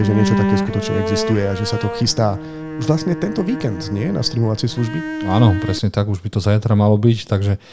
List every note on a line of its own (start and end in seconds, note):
0.00 0.67 G3
0.68 1.36 A3
1.36 2.04 A#3
2.04 4.76 D#3
4.76 5.78 D#4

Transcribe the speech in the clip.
že niečo také skutočne existuje a že sa to chystá už vlastne tento víkend, nie? Na streamovacie služby? Áno, presne tak, už by to zajtra malo byť, takže